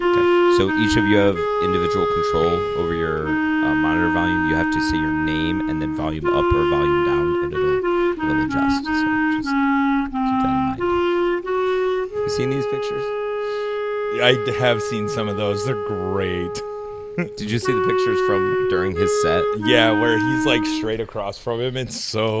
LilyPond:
\new Staff \with { instrumentName = "clarinet" } { \time 4/4 \tempo 4 = 92 f'4 dis'4 gis'2~ | gis'4 dis'2.~ | dis'4. f'2 fis'8 | f'8 dis'8 cis'8 dis'4 cis'4 c'8~ |
c'8 f'4 fis'4 gis'4.~ | gis'1~ | gis'2. fis'4~ | fis'4 gis'4 dis'2 | }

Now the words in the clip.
Okay. So each of you have individual control over your uh, monitor volume. You have to say your name and then volume up or volume down, and it'll it'll adjust. So just keep that in mind. You seen these pictures? I have seen some of those. They're great. Did you see the pictures from during his set? Yeah, where he's like straight across from him. It's so.